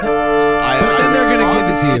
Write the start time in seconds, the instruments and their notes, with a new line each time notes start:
0.00 bassoon D3, clarinet A4, oboe D5, flute F5
0.99 bassoon D4